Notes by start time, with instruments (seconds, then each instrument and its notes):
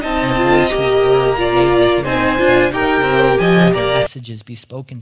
0.00 cello C4, viola D#4, violin D#5 A5
0.36 viola F4
0.68 cello A#3, viola G4, violin A#5
1.36 viola F4, violin D5
2.03 cello C4, viola D#4, violin C5 G#5
2.37 cello D4, viola F4
2.71 cello D#4, viola G4, violin A#4 G5
3.01 cello C4
3.38 cello F3, violin D#5 G#5
3.72 cello A#3, violin D5 A#5